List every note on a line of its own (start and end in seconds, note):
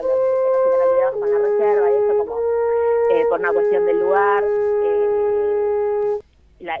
0.00 1.12 C5
1.12 2.25 G#4
2.26 3.36 A#4
3.36 6.19 G#4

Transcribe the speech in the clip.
lo que tenés que tener cuidado es con la reserva y eso como eh, por una cuestión del lugar. la,